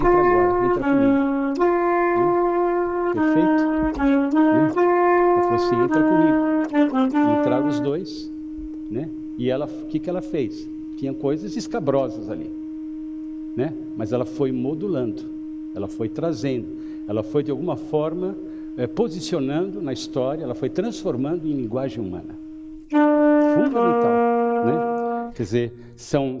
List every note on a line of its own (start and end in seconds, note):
0.01 0.78 F4
0.78 1.57 C#4
1.57 3.14 F4
3.14 3.93 D#4
3.96 4.32 C#4
4.32 4.72 D#4
4.74 5.88 F4
5.88 6.67 D#4
6.70 6.90 D4
6.91 7.11 C4
7.12 7.89 D4
7.89 22.89 D#4
22.90 23.69 D4
23.72 25.30 A#3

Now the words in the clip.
entra agora, entra comigo. Né? Perfeito? Né? Ela falou assim: entra comigo. E entraram os dois, né? E ela, o que, que ela fez? Tinha coisas escabrosas ali, né? Mas ela foi modulando, ela foi trazendo, ela foi de alguma forma é, posicionando na história, ela foi transformando em linguagem humana. Fundamental, né? Quer dizer, são,